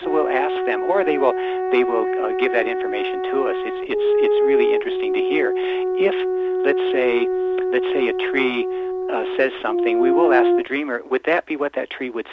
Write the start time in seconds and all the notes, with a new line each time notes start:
0.01 F#4
3.89 G#4
4.83 F#4
9.67 F4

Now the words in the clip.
So we'll ask them, or they will they will uh, give that information to us. It's it's it's really interesting to hear. If let's say let's say a tree uh, says something, we will ask the dreamer, would that be what that tree would